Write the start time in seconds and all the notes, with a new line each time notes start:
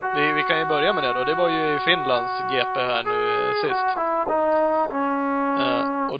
0.02 F#4
3.05 G#4
3.69 F#4
3.96 E4
4.28 D#4
4.90 C#4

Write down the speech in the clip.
Vi, vi kan ju börja med det då. Det var ju i Finlands GP här nu eh, sist. Eh, och